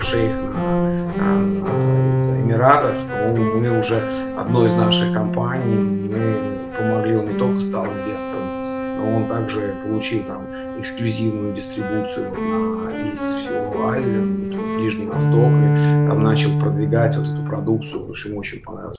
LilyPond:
\new Staff \with { instrumentName = "double bass" } { \time 4/4 \tempo 4 = 107 c'4 f4 g4 c4~ | c4 c'8 b8 a8 b8 c'4 | f2 g4 c'4 | b4 g4 c'2~ |
c'1~ | c'4 b4 a4 d'8 cis'8 | b8 a8 g4 a4 d4~ | d1 | }